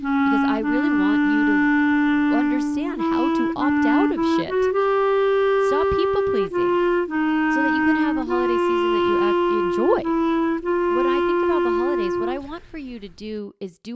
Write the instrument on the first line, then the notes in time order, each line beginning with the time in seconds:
clarinet
0.00 C#4
0.60 D4
2.95 E4
3.56 D4
4.13 E4
4.47 F#4
4.72 G4
6.50 F4
7.07 D#4
8.26 F4
10.00 E4
10.62 F4